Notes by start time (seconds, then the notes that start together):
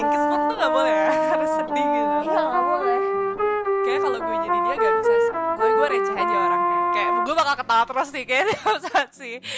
0.00 D4
0.59 D#4
1.69 D4
2.25 D#4
2.52 F4
2.80 G4
3.38 G#4
3.64 G4
4.19 E4
4.47 F4
4.77 A4
5.03 A#4
5.33 E4
5.59 A4
5.88 G4
6.18 F4